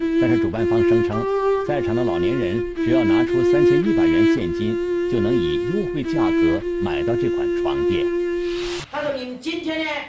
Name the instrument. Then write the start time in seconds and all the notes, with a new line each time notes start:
viola
0.00 E4
0.56 F4
1.12 G4
1.65 F4
2.76 E4
3.28 F4
3.85 E4
4.38 F4
6.04 E4
6.61 F4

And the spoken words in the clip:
但是主办方声称，在场的老年人只要拿出三千一百元现金，就能以优惠价格买到这款床垫。他说：“你们今天呢，